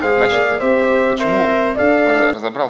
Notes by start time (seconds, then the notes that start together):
0.00 G#3 G#4 C5 F5
0.31 A#3 D5
0.59 C4 G4 C5 E5
1.18 A#4 C5 E5
1.75 D4 A4 D5 F5